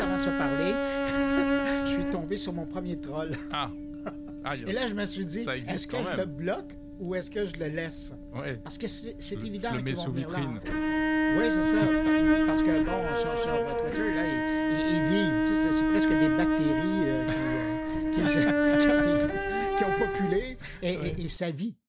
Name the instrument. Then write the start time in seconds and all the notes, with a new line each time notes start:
cello
0.00 C#4
2.11 D4
10.70 D#4
12.85 A#3
13.93 D#4
18.21 D4
19.29 G4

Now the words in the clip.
avant de se parler, je suis tombé sur mon premier troll. Ah, ah Et là, je me suis dit, est-ce que je le bloque ou est-ce que je le laisse? ouais. Parce que c'est évident qu'ils vont sous venir vitrine. là. Oui, c'est ça. Pa- Parce que, bon, sur, sur Twitter, là, ils, ils, ils vivent. Tu sais, c'est- presque des bactéries euh, qui, euh, qui, qui ont populé et, Ouais. et, et ça vit.